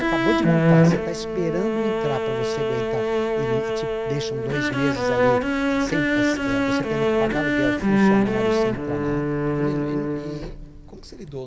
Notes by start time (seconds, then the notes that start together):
0.00 E4
0.44 E3
0.96 A3
4.52 D4
4.73 C#4
4.95 B3
5.42 C#4
5.90 D4
6.36 C#4
6.83 A3
7.32 D4
7.82 G3
8.26 A3
8.76 D3